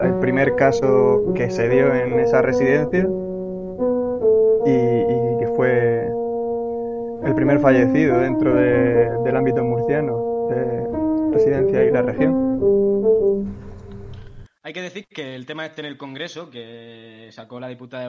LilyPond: \new Staff \with { instrumentName = "tuba" } { \time 4/4 \tempo 4 = 143 fis4 b8 ais8 gis4 fis4 | b4 ais4 b4 fis4~ | fis4 b4 a4 ais4~ | ais1~ |
ais4~ ais16 dis'8 d'8 c'4 f'8 dis'16~ | dis'16 d'8 c'8 ais2~ ais8.~ | ais2 dis'4 a8 g8 | a8 b8 c'4 g4 a8 g8 | }